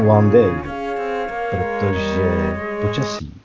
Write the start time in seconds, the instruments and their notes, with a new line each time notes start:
0.00 cello C#3, horn F4, trumpet G#4, flute C#5
0.63 cello C#4, horn G#4, trumpet C#5, flute F5
0.96 cello C4
1.29 cello A#3, horn A#4
1.61 cello G#3
1.93 cello G3, flute D#5
2.55 cello G#3, horn G#4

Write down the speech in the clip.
one day, protože počasí